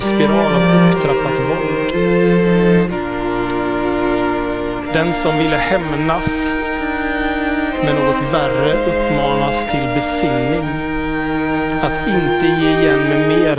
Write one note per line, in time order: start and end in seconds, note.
0.00 0.48 G3
0.00 1.91 G4
0.00 1.92 A#4
0.00 0.95 D5
0.48 0.97 F3
0.95 1.93 D#3
0.95 2.89 C5
1.91 2.89 F3
1.91 2.40 F4
1.91 2.88 A4
2.45 2.88 D#4
2.88 4.82 A#2
2.88 5.78 D4
2.88 4.82 F4
2.88 4.84 A#4
4.84 5.80 A#3
4.84 7.71 A#4
4.84 5.82 F5
5.78 9.65 D#4
5.78 6.77 D#4
5.78 8.72 G5
6.78 7.75 D4
7.71 9.64 C5
7.77 8.23 C4
8.23 8.70 A#3
8.70 9.67 G#3
8.70 10.61 F5
9.67 10.66 A#3
9.67 10.64 D4
9.67 12.57 A#4
10.61 12.57 D#3
10.61 12.09 D#4
10.61 13.52 G5
12.11 12.60 F4
12.57 13.54 D#4
12.57 13.04 G4
12.57 13.54 D#5
13.04 13.53 G#4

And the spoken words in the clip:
spiral av upptrappat våld. Den som ville hämnas med något värre uppmanas till besinning. Att inte ge igen med mer